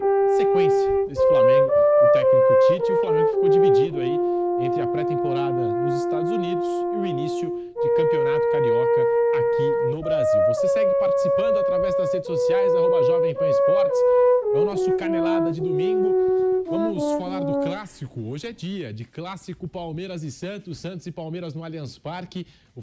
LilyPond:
\new Staff \with { instrumentName = "horn" } { \time 4/4 \tempo 4 = 108 g'2 c''4 d''4 | c''4 ais'8 a'8 g'4 f'4~ | f'1~ | f'2 ais'2~ |
ais'2 dis''4 cis''4~ | cis''2 b'2 | cis''4 b'4 gis'8 fis'8 e'4 | fis'2 e'8 d'8 cis'4 | }